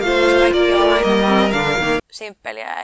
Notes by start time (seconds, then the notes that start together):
0.00 A3 F4 C5 F5
0.53 A#3 A#4 D5
0.77 A3
0.98 A#3 D#5
1.04 G3
1.27 C4
1.50 D3 D4 F5
1.78 D#3 A#3